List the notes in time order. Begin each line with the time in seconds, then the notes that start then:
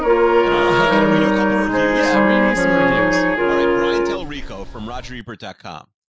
0.00 A#3 F4 A#4 C#5
0.45 G#3
0.86 G3 D#4
1.66 G#3 G#4 C5
2.12 G3
2.53 F3 C#4 C#5
2.94 D#4
3.35 C#3 F4 A#4